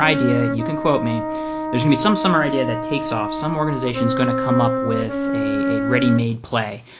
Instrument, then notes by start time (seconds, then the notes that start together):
bassoon
0.00 C#4
0.57 D#4
3.93 C4
5.07 C#4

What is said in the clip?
idea. You can quote me there's going to be some summer idea that takes off. Some organization is going to come up with a, a ready-made play.